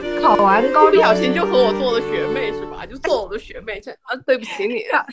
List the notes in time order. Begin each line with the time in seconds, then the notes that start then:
0.00 D4 F4 A#4 D5
0.47 D#4 F#4 A4 C5
0.72 G4
0.94 F#3 D4 A4 D5
1.38 G3 G4 A#4
1.87 D3 F#4 A4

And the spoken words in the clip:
考完高中，不小心就和我做了学妹是吧？就做我的学妹，这啊，对不起你。